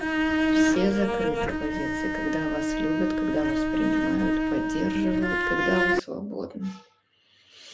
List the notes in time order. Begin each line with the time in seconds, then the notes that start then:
0.00 D#4
0.74 A#3
1.49 D#4
5.22 F4